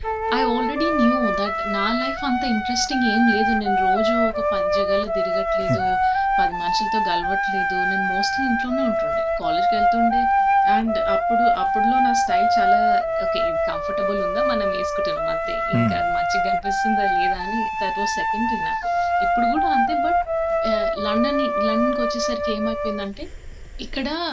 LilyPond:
\new Staff \with { instrumentName = "flute" } { \time 4/4 \tempo 4 = 83 a'4 d''4 e''4 fis''4 | g''4 fis''8 e''8 d''4 e''4 | fis''8 g''8 a''4 g''2 | e''4 f''4 g''4 e''8 f''8 |
g''4 f''4 e''4 d''4~ | d''4 e''4 f''4 g''4 | a''2 f''4 g''8 f''8 | e''4 d''2. | }